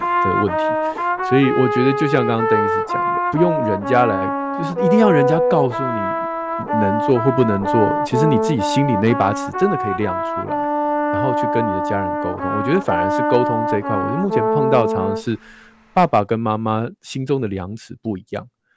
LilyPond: \new Staff \with { instrumentName = "trombone" } { \time 4/4 \tempo 4 = 126 f'4 dis'4 f'8 fis'8 gis'4~ | gis'4 a'4 f'4 dis'4 | cis'2 b2 | e'2 d'4 e'4 |
d'4 a4 d'4 cis'4 | fis'4 e'4 d'2~ | d'2 cis'4 d'4~ | d'4 cis'4 a2 | }